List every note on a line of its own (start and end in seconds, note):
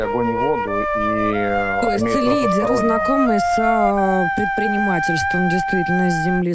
0.02 0.67 A#4
0.67 1.32 D5
1.32 1.98 F5
1.99 2.64 D5
2.64 3.26 D#5
3.26 3.92 F5
3.95 6.42 G5